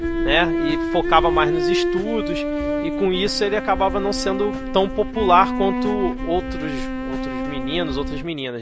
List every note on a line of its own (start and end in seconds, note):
0.00 1.03 E4
1.03 2.04 F4
2.04 3.07 D4
3.12 5.13 C4
5.13 6.16 B3
6.16 8.23 C4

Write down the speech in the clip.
né? E focava mais nos estudos. E com isso ele acabava não sendo tão popular quanto outros, outros meninos, outras meninas,